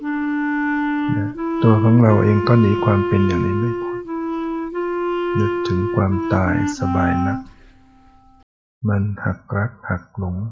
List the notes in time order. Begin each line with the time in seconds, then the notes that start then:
0.00 D4
1.34 E4
2.06 F4
4.04 E4
4.71 F4
6.06 E4
6.41 D4
6.75 C4